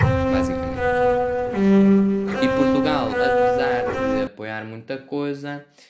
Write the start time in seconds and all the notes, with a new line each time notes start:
0.01 C4
0.76 B3
1.53 G3
2.33 C4
3.10 B3
3.93 C4